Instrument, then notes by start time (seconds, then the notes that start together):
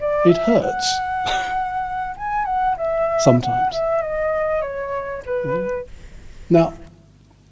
flute
0.00 D5
0.28 E5
0.60 F#5
2.16 G#5
2.45 F#5
2.77 E5
3.40 F#5
3.71 E5
4.01 D#5
4.61 C#5
5.25 B4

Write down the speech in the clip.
it hurts. Sometimes. Yeah? Now,